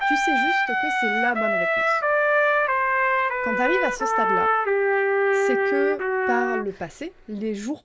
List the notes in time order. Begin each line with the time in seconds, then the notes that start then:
0.00 G5
0.67 F#5
1.35 E5
2.01 D5
2.67 C5
3.29 B4
3.99 A4
4.65 G4
5.99 F#4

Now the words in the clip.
Tu sais juste que c'est la bonne réponse. Quand tu arrives à ce stade-là, c'est que par le passé, les jours